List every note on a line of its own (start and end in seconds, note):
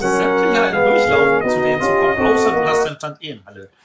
0.00 0.70 F#3
0.00 0.72 C#4
0.00 0.71 A#4
0.00 0.72 F#5
0.70 1.06 G#3
0.70 1.08 B3
0.70 1.43 G#4
0.70 1.40 F5
1.08 1.43 A#3
1.08 1.44 C#4
1.40 1.79 B3
1.40 1.79 D#4
1.40 1.79 F#4
1.40 2.85 D#5
1.79 2.17 C#4
1.79 2.15 F4
1.79 2.16 G4
2.16 2.53 C4
2.16 2.88 F#4
2.16 2.53 A4
2.53 2.88 A#3
2.53 2.88 A#4